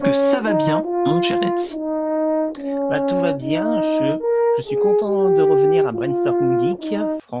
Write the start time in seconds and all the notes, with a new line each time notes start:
0.00 C#4
0.44 D#4
0.83 F4
1.70 D#4
2.55 C#4
3.40 D#4
4.20 A#4
4.66 G#4
5.05 G4
5.93 F4
6.78 D#4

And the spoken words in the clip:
que ça va bien, mon cher Lens Bah tout va bien. Je je suis content de revenir à Brainstorm Geek.